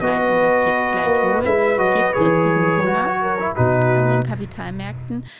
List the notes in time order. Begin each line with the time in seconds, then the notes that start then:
0.00 B3 F#4 B4 D#5
1.04 A#3
1.44 G#3 E4 E5
1.77 F#3 F#4 D#5
2.12 E3 G#4 C#5
2.81 F#3 F#4
3.21 A#4
3.39 E4
3.54 B2 D#4 F#4 B4